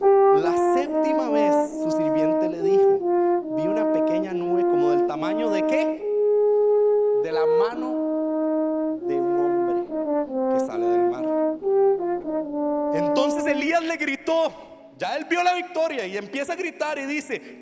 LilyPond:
\new Staff \with { instrumentName = "horn" } { \time 4/4 \tempo 4 = 140 g'4 f'4 dis'4 d'4 | dis'2 g'4 f'4 | dis'2 f'2 | dis'2 gis'2~ |
gis'4 ais'4 dis'2~ | dis'4 f'2 dis'8 d'8 | c'4 f'4 dis'4 g'4 | f'8 dis'8 d'2. | }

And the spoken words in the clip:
la séptima vez su sirviente le dijo, vi una pequeña nube como del tamaño de qué? De la mano de un hombre que sale del mar. Entonces Elías le gritó, ya él vio la victoria y empieza a gritar y dice,